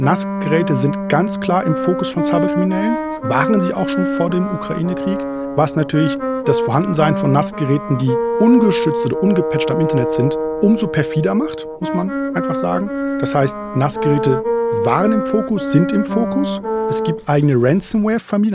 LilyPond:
\new Staff \with { instrumentName = "bassoon" } { \time 4/4 \tempo 4 = 112 g2. c'4 | d'4 dis'4 c'4 cis'4 | gis4 cis2 cis'8 c'8 | ais8 gis8 g4 gis4 ais4~ |
ais4 dis2.~ | dis2 dis'8 cis'8 c'4 | cis'4 gis4 a4 ais4 | c'4 cis'4 g4 a4 | }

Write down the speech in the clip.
NAS-Geräte sind ganz klar im Fokus von Cyberkriminellen, waren sie auch schon vor dem Ukraine-Krieg, was natürlich das Vorhandensein von NAS-Geräten, die ungeschützt oder ungepatcht am Internet sind, umso perfider macht, muss man einfach sagen. Das heißt, NAS-Geräte waren im Fokus, sind im Fokus. Es gibt eigene Ransomware-Familien,